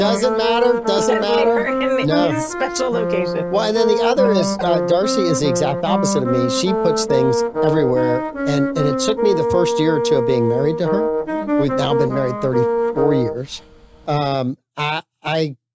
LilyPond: \new Staff \with { instrumentName = "bassoon" } { \time 4/4 \tempo 4 = 144 g8 a8 ais4 a4 ais4 | c'4 d'8 dis'8 f'4 f4~ | f4 ais4 g4 f4 | c'4 f4 g4 c'4 |
a4 ais4 dis4 dis'4 | cis'4 c'4 ais2~ | ais2 dis4 dis'8 d'8 | c'8 ais8 gis4 ais4 dis4 | }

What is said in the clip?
Doesn't matter. Doesn't matter. In No. his special location. Well, and then the other is uh, Darcy is the exact opposite of me. She puts things everywhere, and and it took me the first year or two of being married to her. Mhm. We've now been married thirty four years. Um, I I